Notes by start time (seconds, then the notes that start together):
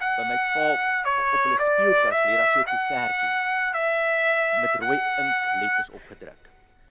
0.00 F#5
1.04 C#5
1.59 D5
2.11 E5
2.66 F#5
3.73 E5
4.81 F#5